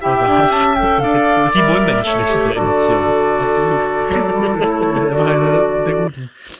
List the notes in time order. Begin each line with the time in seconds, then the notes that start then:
0.00 E4 G4 E5 G5
0.26 D4
0.50 C#4 A5
0.75 A4 G5
0.99 D4 D5 F5
1.54 G3 A#4 E5
2.03 A3 A4 C#5
2.29 G4
2.54 D3 F#4 A4 D5
4.08 F#3
4.33 G3
4.57 A3 E4 C#5
5.10 D3 F#4 D5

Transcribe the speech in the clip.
außer Hass und Hetze. Die wohl menschlichste Emotion. Absolut. er ist einfach einer der Guten.